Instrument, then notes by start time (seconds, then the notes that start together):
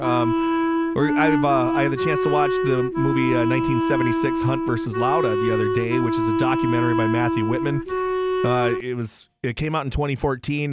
clarinet
0.00 E4
0.96 D4
1.45 E4
1.93 F#4
2.91 E4
4.90 F#4
5.87 E4
7.85 F#4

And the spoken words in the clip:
Um, we're, I've uh, I had the chance to watch the movie uh, 1976 Hunt versus Lauda the other day, which is a documentary by Matthew Whitman. Uh, it was it came out in 2014.